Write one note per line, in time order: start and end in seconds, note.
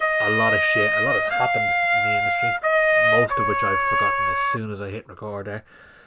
0.00 1.30 D#5
1.30 2.60 F5
2.62 3.27 D#5
3.29 4.57 C#5